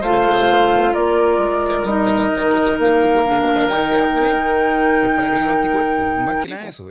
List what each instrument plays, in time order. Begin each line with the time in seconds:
0.00 bassoon A3, clarinet F4, oboe C5, flute F5
0.92 bassoon A#3, oboe A#4, flute D5
1.37 bassoon G#3
1.83 bassoon G3, clarinet D#4, flute D#5
2.34 bassoon D#3
2.78 bassoon A#3, flute F5
3.24 clarinet D4
3.68 bassoon D#3, clarinet D#4, flute G5